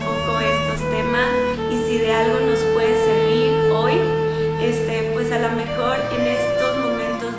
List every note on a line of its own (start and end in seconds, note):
0.00 0.78 C#5
0.78 1.56 B4
1.57 5.66 A4
5.66 7.20 D5